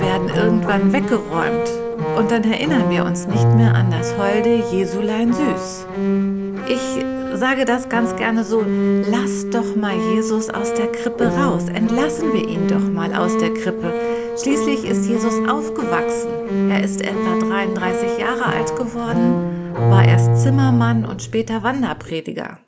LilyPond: \new Staff \with { instrumentName = "double bass" } { \time 4/4 \tempo 4 = 91 dis8 f8 g8 gis8 ais4 dis4 | f4 ais,4 ais2 | fis4 g4 c'2 | fis4 g2 a4 |
ais4 f4 ais8 a8 g4 | a4 ais4 a8 g8 a4 | ais4 g4 a4 ais4 | dis4 f4 ais,2 | }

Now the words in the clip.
werden irgendwann weggeräumt. Und dann erinnern wir uns nicht mehr an das holde Jesulein süß. Ich sage das ganz gerne so, lass doch mal Jesus aus der Krippe raus, entlassen wir ihn doch mal aus der Krippe. Schließlich ist Jesus aufgewachsen. Er ist etwa 33 Jahre alt geworden, war erst Zimmermann und später Wanderprediger.